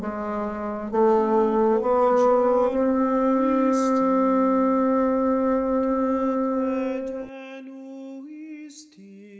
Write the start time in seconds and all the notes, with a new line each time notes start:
0.00 G#3
0.91 A3
1.81 B3
2.71 C4